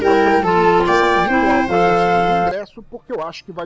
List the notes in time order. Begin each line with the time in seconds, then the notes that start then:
0.00 G3 E4 A#4 G5
0.42 F3 F4 A4 A5
0.86 A#3 D5 G5
1.27 C4 E4 C5
1.68 F3 A4 F5